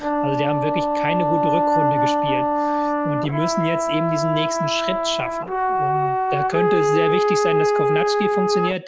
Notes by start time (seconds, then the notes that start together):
0.00 D4
3.28 E4
5.47 F#4
6.52 G#4